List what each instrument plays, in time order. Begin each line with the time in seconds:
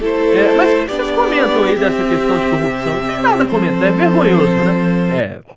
0.00 cello A3, viola E4, violin A4 C5
0.86 cello B3, viola D4, violin G4 D5
1.76 viola C4, cello C4, violin E5
2.61 cello C3
3.47 cello F3, violin A4 C5